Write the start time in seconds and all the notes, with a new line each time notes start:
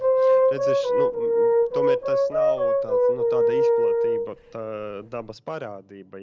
0.00 C5
0.56 C#5
0.83 B4
1.13 A#4
1.71 B4
2.01 C#5
2.31 D#5
2.57 C#5
2.88 B4
3.17 A#4